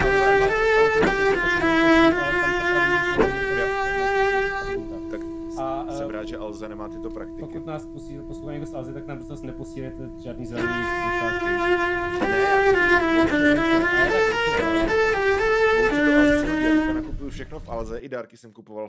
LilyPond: \new Staff \with { instrumentName = "cello" } { \time 4/4 \tempo 4 = 113 g'4 a'4 g'8 f'8 e'4 | f'2 g'2~ | g'4 e'2.~ | e'1~ |
e'1 | f'2. g'4 | f'8 e'8 d'8 e'8 f'8 a'8 ais'8 e'8 | a'8 g'8 a'4 d'4 dis'4 | }